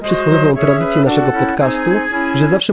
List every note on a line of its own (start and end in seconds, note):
0.00 0.26 G#3
0.00 0.53 F#4
0.00 0.55 C5
0.00 0.52 D#5
0.28 0.54 F#3
0.53 1.04 C#4
0.53 1.05 G#4
0.53 0.80 C#5
0.53 1.05 E5
0.80 1.06 B4
1.04 1.31 D4
1.04 1.31 F#4
1.04 1.58 A4
1.04 1.56 F#5
1.31 1.57 C#4
1.31 1.57 E4
1.56 2.09 C4
1.56 2.09 D#4
1.56 2.60 G#4
1.56 2.60 G#5
2.09 2.60 C#4
2.09 2.60 E4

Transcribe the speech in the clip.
przysłowiową tradycję naszego podcastu, że zawsze